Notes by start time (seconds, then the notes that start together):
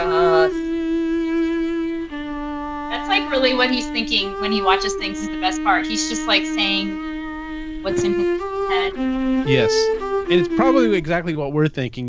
0.00 F#4
0.51 E4
2.10 D4
4.20 G4
4.98 D#4
7.88 F4
8.39 G4
8.95 C4
9.45 A4
10.00 G4
10.26 F4
10.49 E4